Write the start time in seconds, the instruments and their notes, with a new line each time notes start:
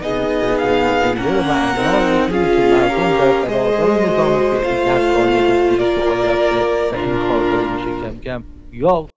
0.00 cello B3, viola D#4, violin G#4 D#5
0.58 violin F5
1.15 cello A#3, viola C#4, violin A#4 F#5
1.75 cello C4, viola D#4
2.28 cello C#4, viola F4, violin G#4 F5
2.88 viola G4, violin A#4
3.45 cello G#3, viola G#4, violin C5 D#5
4.06 viola F#4
4.63 cello A3, viola F4, violin F5
5.78 cello A#3, violin A#4 D5
6.91 cello A#2, viola D4, violin F4 A#4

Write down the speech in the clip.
درود فرستادن و غیره به معنای اینه که مردم در برابر نظام فعلی که حقانیتش زیر سوال رفته و انکار داره میشه کم کم یا